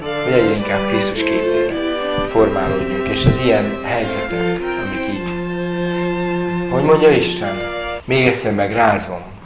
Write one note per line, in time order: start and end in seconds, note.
0.00 0.58 D3
0.00 0.57 A4
0.00 0.29 D5
0.00 0.57 F5
0.30 0.58 C5
0.57 1.13 G3
0.57 1.16 G4
0.57 1.13 B4
0.57 1.14 D5
1.13 1.70 A3
1.13 1.42 E4
1.13 1.70 A4
1.13 1.71 C5
1.42 1.69 F4
1.69 2.30 B3
1.69 1.97 E4
1.69 2.28 D5
1.75 4.00 G4
2.01 2.30 D4
2.28 4.00 C4
2.28 4.28 C4
2.28 4.00 E5
4.00 4.28 A3
4.00 4.29 C5
4.00 4.58 F5
4.28 4.59 F3
4.28 4.86 F4
4.28 4.58 A4
4.59 5.16 C4
4.59 4.83 A#4
4.59 5.14 G5
4.83 5.16 E4
4.83 7.40 C5
5.14 7.43 F3
5.14 8.00 F4
5.14 7.42 A5
7.42 8.00 A#3
7.42 8.00 D5
7.42 8.00 F5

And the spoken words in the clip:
Hogy egyre inkább Krisztus képére formálódjunk. És az ilyen helyzetek, amik így, hogy mondja Isten, még egyszer megrázom,